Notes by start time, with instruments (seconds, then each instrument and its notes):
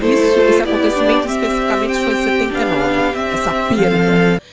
0.00 cello A3, viola E4, violin A4 C5
0.34 viola F4
0.64 cello B3, viola E4, violin G4 D5
0.94 viola D4
1.24 cello C4, viola C4, violin E5
1.87 violin G5
2.50 cello B3, viola D4, violin F5
3.13 viola C4, cello C4, violin E5
3.76 cello F3, violin A4 F5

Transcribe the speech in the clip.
Isso, esse acontecimento especificamente foi em 79, essa perda.